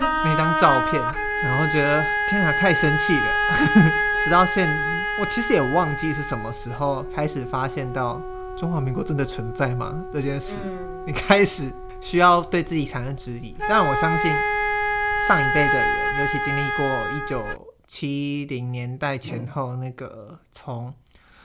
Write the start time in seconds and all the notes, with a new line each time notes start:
0.00 D#4
1.14 G#4
6.79 F#4
13.59 G#4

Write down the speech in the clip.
那张照片。然后觉得天啊，太生气了！直到现，我其实也忘记是什么时候开始发现到中华民国真的存在吗？这件事，你开始需要对自己产生质疑。但我相信上一辈的人，尤其经历过一九七零年代前后那个从